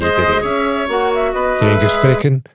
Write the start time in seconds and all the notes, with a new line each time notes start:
0.00 G#3 G#4 C5 D#5
0.41 C#4 C#5 E5
0.87 A#3 F#4 F#5
1.14 E5
1.33 B3 B4 D#5
1.59 A3
1.74 G#3 G#4 E5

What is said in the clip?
iedereen. Geen gesprekken,